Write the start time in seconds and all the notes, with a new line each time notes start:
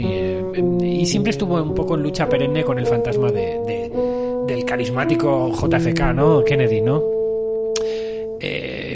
0.01 F#3
0.55 F3
1.11 C#3
1.67 F#3
2.25 B3
2.83 A#3
3.08 G#3
3.34 A#3
3.93 B3
5.03 E4
5.62 E3
6.17 A3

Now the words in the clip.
Y, eh, y siempre estuvo un poco en lucha perenne con el fantasma de, de- del carismático JFK, ¿no? Kennedy, ¿no? Eh,